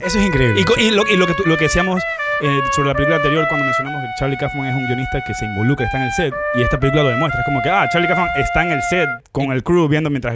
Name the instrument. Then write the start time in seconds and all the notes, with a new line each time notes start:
trumpet
0.02 B4
0.98 C#5
1.42 D5
1.96 E5
2.18 D5
2.42 C#5
2.94 D5
3.35 E5
3.85 F#5
5.77 G5
6.31 D5
6.81 E5
7.28 F5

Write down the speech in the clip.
Eso es increíble. Y, lo, y lo que, lo que decíamos eh, sobre la película anterior, cuando mencionamos que Charlie Kaufman es un guionista que se involucra, está en el set, y esta película lo demuestra. Es como que, ah, Charlie Kaufman está en el set con el crew viendo mientras